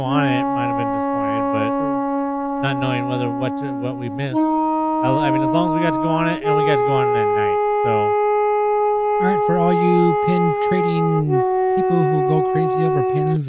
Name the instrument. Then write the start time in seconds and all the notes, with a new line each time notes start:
saxophone
0.00 C#4
4.27 D#4
6.40 G#4
11.24 F#4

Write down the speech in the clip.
on it, might have been disappointed, but True. not knowing whether what to, what we missed. I, I mean, as long as we got to go on it and we got to go on it at night, so All right, for all you pin trading people who go crazy over pins